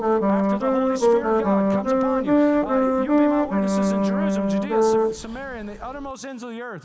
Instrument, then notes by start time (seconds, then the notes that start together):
bassoon
0.00 A3
0.20 G3
0.59 C4
0.99 A#3
1.22 A3
1.43 G3
1.83 C4
2.25 D4
2.67 C4
3.06 D4
3.50 G3
4.68 A3